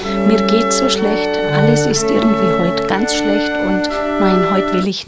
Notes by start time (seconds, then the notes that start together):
0.00 G3 C#4 A4 E5
0.97 F#3 D4 F#5
1.46 D3
1.95 A3 C#4 E5
2.91 D4 F#5
3.89 G4 E5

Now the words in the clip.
Mir geht so schlecht, alles ist irgendwie heute ganz schlecht und nein, heute will ich